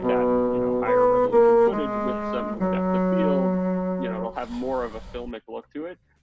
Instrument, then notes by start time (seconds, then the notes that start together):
bassoon
0.00 B2
0.84 B3
1.31 A#3
1.70 G#3
2.59 F#3